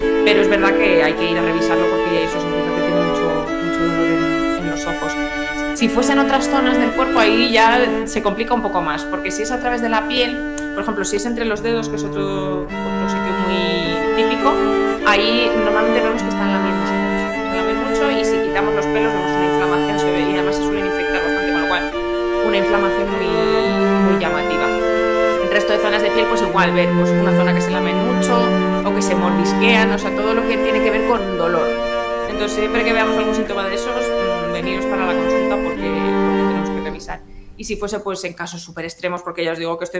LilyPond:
<<
  \new Staff \with { instrumentName = "violin" } { \time 4/4 \tempo 4 = 52 a'8 b'8 cis''4 d''4 e''4 | fis''4 e''2 fis''4~ | fis''2. e''4~ | e''4 d''4 e''2 |
fis''2 g''4 d''4 | e''4 f''8 e''8 d''4 c''4 | d''4 ais'4 c''4 d''4 | dis''4 d''4 c''4 ais'4 | }
  \new Staff \with { instrumentName = "violin" } { \time 4/4 e'4 a'4. gis'8 a'4~ | a'1~ | a'2. ais'4 | a'8 g'8 f'4 ais'4 a'4~ |
a'2. ais'4~ | ais'4 c''4. ais'8 a'4~ | a'4 g'4 f'2~ | f'2. g'4 | }
  \new Staff \with { instrumentName = "viola" } { \time 4/4 cis'8 d'8 e'4 d'4 e'4 | d'4 cis'8 d'8 e'8 cis'8 d'4~ | d'1 | cis'4 d'2 cis'4 |
d'2. f'4 | g'4 f'2. | d'2 c'4 ais4 | c'4 ais4 c'4 d'4 | }
  \new Staff \with { instrumentName = "cello" } { \time 4/4 a2 b4 cis'4 | d'4 a8 b8 cis'8 a8 d'4~ | d'2 d4 g4 | a4 ais8 a8 g4 a4 |
d2 d'4 ais4 | a8 g8 a4 ais4 f4 | fis4 g4 a4 ais4 | a4 ais4 a4 g4 | }
>>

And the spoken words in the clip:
pero es verdad que hay que ir a revisarlo porque eso significa que tiene mucho, mucho dolor en, los ojos. Si fuese en otras zonas del cuerpo, ahí ya se complica un poco más, porque si es a través de la piel, por ejemplo, si es entre los dedos, que es otro, otro sitio muy típico, ahí normalmente vemos que están lamiéndose mucho. Se lamen mucho y si quitamos los pelos vemos una inflamación se ve, y además se suelen infectar bastante, con lo cual una inflamación muy, muy llamativa. El resto de zonas de piel, pues igual, ver pues una zona que se lamen mucho o que se mordisquean, o sea, todo lo que tiene que ver con dolor. Entonces, siempre que veamos algún síntoma de esos, mm, veniros para la consulta porque, porque tenemos que revisar. Y si fuese pues en casos súper extremos, porque ya os digo que estoy he